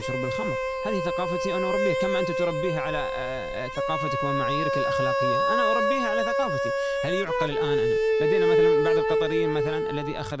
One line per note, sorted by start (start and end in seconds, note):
0.00 3.75 C5
3.75 7.26 C#5
7.27 7.50 B4
7.50 10.31 A4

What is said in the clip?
شرب الخمر، هذه ثقافتي أنا أربيها كما أنت تربيها على آه، آه، ثقافتك ومعاييرك الأخلاقية، أنا أربيها على ثقافتي، هل يعقل الآن أنا؟ لدينا مثلا بعض القطريين مثلا الذي أخذ